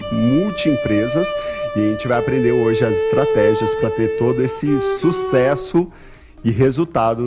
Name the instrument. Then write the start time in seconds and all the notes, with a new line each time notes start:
violin
0.00 D5
2.11 A4
4.66 G4
5.01 F#4